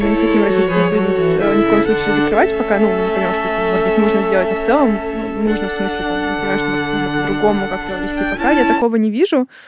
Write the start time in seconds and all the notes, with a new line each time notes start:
0.00 A3 E4 A4 C#5
0.24 G#3
0.46 F#3 F#4
0.67 F3 G#4 B4
0.91 F#3 F#4 A4
1.18 E3
1.40 D3 E4 E5
1.63 C#3
1.85 D3 D4 F#5
2.31 A3 C#4 E5
5.45 D4 F#5
6.38 D3
7.87 D4
8.16 G5
8.37 C#4 E4 A5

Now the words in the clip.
мы не хотим российский бизнес э, ни в коем случае закрывать, пока, ну, мы не поймем, что это, может быть, нужно сделать, но в целом, ну, нужно в смысле, там, мы понимаем, что, может быть, нужно по-другому как-то его вести. Пока я такого не вижу,